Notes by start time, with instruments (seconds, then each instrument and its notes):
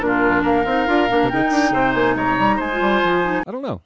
0.00 bassoon A#2, clarinet D4, oboe F4, flute A#4
0.42 bassoon A#3, oboe A#4, flute F5
0.65 bassoon C4, clarinet D#4
0.86 bassoon D4, clarinet F4
1.09 bassoon A#3, clarinet D4
1.29 clarinet D#4, bassoon D#4, flute G5
1.50 bassoon D4
1.72 bassoon C4, oboe C5
1.94 bassoon A#3, flute G#5
2.15 bassoon G#3, oboe C#5, flute A#5
2.38 bassoon G3
2.56 bassoon G#3, oboe C5, flute G#5
2.72 clarinet F4
2.80 bassoon G3
3.03 bassoon F3
3.22 clarinet D#4